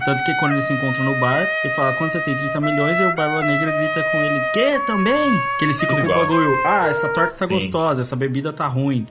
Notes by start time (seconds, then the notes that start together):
0.00 F#5
0.50 D#5
2.61 E5
3.16 F#5
3.42 E5
3.66 D#5
4.72 C#5
5.78 D#5
6.05 C#5
6.31 C5
6.81 A#4